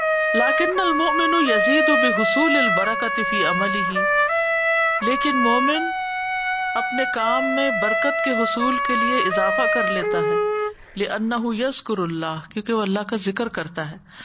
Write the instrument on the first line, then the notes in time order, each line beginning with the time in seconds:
trumpet
0.00 D#5
0.74 C#5
1.45 D#5
2.16 E5
2.84 C#5
3.94 D5
4.28 E5
5.01 C#5
5.73 F#5
7.18 E5
8.59 C#5
9.30 D#5
10.02 G#4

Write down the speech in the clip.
لاکن المومن یزید بے حصول البرکت فی عمل ہی لیکن مومن اپنے کام میں برکت کے حصول کے لیے اضافہ کر لیتا ہے۔ ان یسکر اللہ کیونکہ وہ اللہ کا ذکر کرتا ہے۔